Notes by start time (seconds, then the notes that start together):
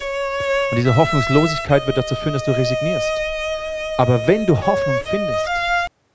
0.00 C#5
0.84 E5
1.69 D#5
4.61 C#5
5.05 D#5
5.46 F5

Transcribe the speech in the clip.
Und diese Hoffnungslosigkeit wird dazu führen, dass du resignierst. Aber wenn du Hoffnung findest,